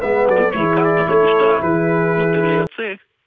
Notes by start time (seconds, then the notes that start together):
0.00 G#3 B3 B4 E5
0.27 F#3 A4 D5
0.51 E3 E4 G#4 C#5
0.84 D5
1.07 A3 A4 C#5
1.61 E3 G#4 B4